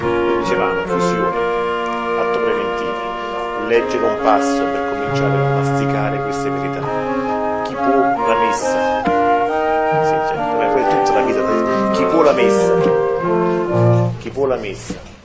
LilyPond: <<
  \new Staff \with { instrumentName = "flute" } { \time 4/4 \tempo 4 = 136 ais'2 c''4 d''4~ | d''1~ | d''8 dis''4 f''2~ f''8~ | f''2.~ f''8 gis''8~ |
gis''4. f''4 ais''4 gis''8~ | gis''8 f''4 g''2 f''8~ | f''8 g''4 dis''2 d''8~ | d''4 c''2 d''4 | }
  \new Staff \with { instrumentName = "clarinet" } { \time 4/4 f'4 ais'4 a'4 ais'4~ | ais'1~ | ais'8 gis'2.~ gis'8~ | gis'1~ |
gis'2~ gis'8 cis''4 c''8~ | c''8 ais'2.~ ais'8 | gis'8 g'4. f'8 g'8 a'4 | g'2 f'2 | }
  \new Staff \with { instrumentName = "trombone" } { \time 4/4 cis'2 f'2~ | f'1~ | f'8 dis'4 cis'2~ cis'8~ | cis'2.~ cis'8 dis'8 |
cis'8 dis'4 cis'4 f'4 dis'8~ | dis'8 f'4 dis'2 d'8~ | d'4.~ d'16 c'2~ c'16 | ais2 a4 f4 | }
  \new Staff \with { instrumentName = "double bass" } { \time 4/4 ais4 fis4 f4 ais4~ | ais1~ | ais8 c'4 cis'2 cis8~ | cis2.~ cis8 c'8~ |
c'4. cis'4 ais4 c'8~ | c'8 d'4 dis'4 dis4 ais8~ | ais8 b8. c'8. a8 g8 fis4 | g8 f8 dis4 f4 ais,4 | }
>>